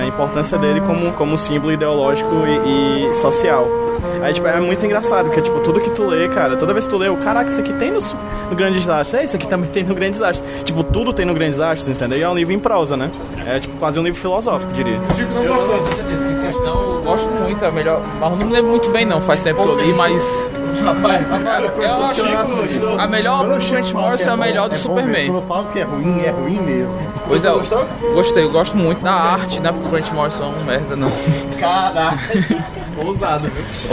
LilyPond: \new Staff \with { instrumentName = "bassoon" } { \time 4/4 \tempo 4 = 60 gis8 g8 gis4 a4 ais4 | f4 ais4 c'4 cis'4 | gis4 cis2.~ | cis2~ cis8 fis4 b8 |
cis'8 b8 a8 gis4 ais8 fis8 b8~ | b8 cis'4 cis4 fis4.~ | fis4. gis8 f8 fis8 gis4 | ais8 gis8 fis4 gis4 cis4 | }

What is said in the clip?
A importância dele como, como símbolo ideológico e, e social. Aí, tipo, é muito engraçado, porque, tipo, tudo que tu lê, cara, toda vez que tu lê, o caraca, isso aqui tem no, no Grande Desastre, é, isso aqui também tem no Grande Desastre. Tipo, tudo tem no Grande Desastre, entendeu? E é um livro em prosa, né? É, tipo, quase um livro filosófico, diria. O Chico não gostou, tenho certeza. O que que você acha? Não, eu gosto muito, é melhor. Mas eu não me lembro muito bem não, faz tempo que eu li, mas. Eu acho que a melhor obra do Grant Morrison é a melhor do Superman. Quando eu falo que é ruim, é ruim mesmo. Pois é, eu gostei, eu gosto muito da arte, né? Porque o Grant Morrison é um merda, não. Caraca, ousado, viu?